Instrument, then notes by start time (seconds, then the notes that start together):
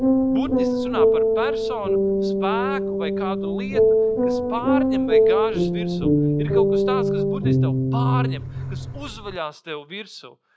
tuba
0.00 C4
0.50 B3
0.94 A3
1.84 G3
3.73 A3
4.16 B3
4.64 C4
5.08 A3
5.55 F3
6.02 D3
6.48 G3
7.43 C3